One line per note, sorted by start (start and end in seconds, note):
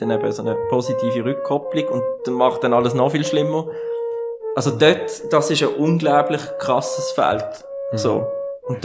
0.01 0.41 G#4
0.42 0.82 A#4
0.82 1.20 C5
1.20 1.60 C#5
1.62 2.18 C5
2.18 3.18 A#4
3.21 3.61 C5
3.63 4.40 A#4
4.40 4.60 A4
4.60 4.79 A#4
4.79 4.98 C5
4.98 5.18 A4
5.19 5.59 A#4
5.60 5.80 G#4
5.80 6.00 A#4
6.01 6.41 C5
6.43 6.80 C#5
6.80 7.19 C5
7.19 7.59 D#5
7.61 8.61 C#5
8.62 8.79 B4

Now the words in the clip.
dann eben so eine positive Rückkopplung und dann macht dann alles noch viel schlimmer. Also dort, das ist ein unglaublich krasses Feld. So. Und